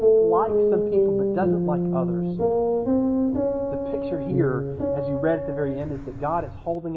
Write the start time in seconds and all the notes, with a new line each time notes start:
0.00 A3
0.48 G#3
0.92 G3
1.41 F3
2.39 A#3
2.85 C4
3.34 C#4
4.30 C#3
4.79 C#4